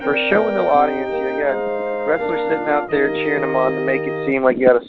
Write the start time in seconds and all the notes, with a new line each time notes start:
0.00 C4 A#4 D5 G5
0.35 B3
0.72 C4 D#4 G4
1.10 A#3
1.44 G#3 C5 F5
2.18 A#3 D4 A#4
2.54 F4
2.87 D#3 A#3 G4 D#5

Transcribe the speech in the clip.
For a show with no audience, you know, you got wrestlers sitting out there cheering them on to make it seem like you got a